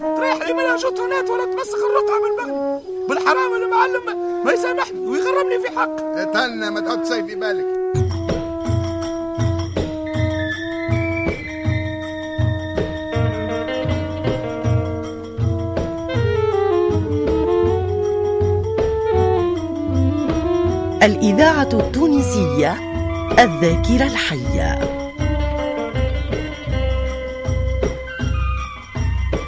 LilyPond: \new Staff \with { instrumentName = "horn" } { \time 4/4 \tempo 4 = 74 dis'8 e'8 fis'4 gis'4 cis'8 fis'8~ | fis'4 f'4 fis'4 dis'4 | e'4 fis'4 e'2 | dis'4 e'4 dis'2~ |
dis'2. e'4 | gis'4 a'4 gis'4 a'4 | e'2 d'8 cis'8 b4 | e'2 cis'4 d'4 | }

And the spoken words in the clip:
تريح لي منها جوتونات ولا تمسخ الرقعة بالبغل. بالحرام المعلم ما يسامحني ويغرمني في حق. تهنى ما تحط شيء في بالك. الإذاعة التونسية الذاكرة الحية.